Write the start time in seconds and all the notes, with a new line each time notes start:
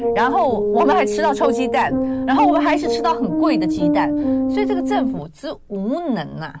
0.00 A#3
0.49 G#3
1.40 A#3
1.90 C4
2.36 D4
2.83 A#3
3.28 D#4
3.79 D4
4.22 C4